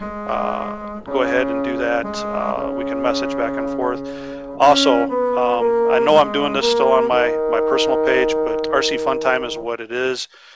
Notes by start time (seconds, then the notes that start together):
0.00 G#3
1.06 C#3
2.02 G#3
2.55 C#3
4.60 C#4
5.08 B3
5.58 A#3
6.09 G#3
6.59 A#3
7.10 D#3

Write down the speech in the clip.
uh, go ahead and do that. we can message back and forth. Also, um, I know I'm doing this still on my my personal page, but RC Fun Time is what it is.